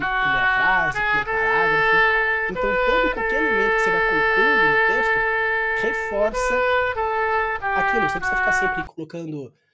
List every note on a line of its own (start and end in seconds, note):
0.00 0.93 F#4
0.93 1.25 G#4
1.26 2.52 A4
2.55 3.15 B4
3.15 6.31 A4
6.32 6.95 B4
6.95 7.58 A4
7.61 8.20 G4
8.20 8.83 F#4